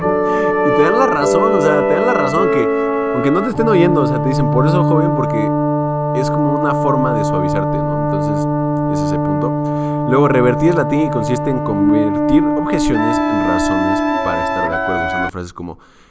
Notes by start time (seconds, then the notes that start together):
0.00 F#3 D4 A4 D5
1.19 G3 B4 E5
2.34 A3 C#4 A4
3.54 D3 D4 F#5
11.77 D4
12.93 E4 A5
14.11 C#4
14.71 F#5